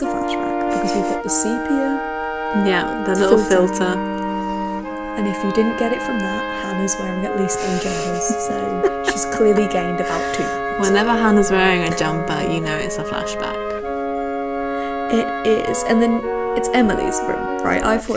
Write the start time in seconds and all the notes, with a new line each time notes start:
0.00 D4 F4 A#4 F5
1.23 D#4 G5
3.60 G3 A#5
4.82 G#3 C5 G#5
7.22 G#4 F#5
7.83 C#5 F5
8.43 C#3
10.83 D#3
11.44 F3
12.03 F#3
12.60 G#3 D#5
13.19 C5
13.80 C#4 C#5 F5
15.63 B3
16.20 A#3 F#4 F#5
16.82 D#4 A#4
17.45 C#4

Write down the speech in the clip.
a flashback because we've got the sepia. Yeah, the little Filter. filter. And if you didn't get it from that, Hanna's wearing at least three jumpers. So she's clearly gained about two. Whenever Hanna's wearing a jumper, you know it's a flashback. It is. And then it's Emily's room, right? I thought